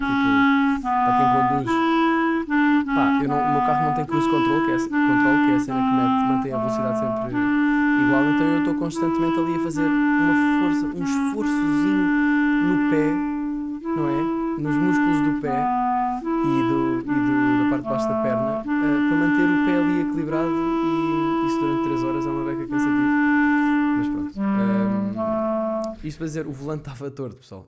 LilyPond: \new Staff \with { instrumentName = "clarinet" } { \time 4/4 \tempo 4 = 74 cis'4 b4 e'4 d'8 cis'8 | b4 e'4 d'4 c'4 | a4 d'2 e'4 | d'4. cis'8 d'2~ |
d'4 e'4 d'4 b4 | e'4 d'4 a4 d'4~ | d'4 e'2. | d'2 g4 a4 | }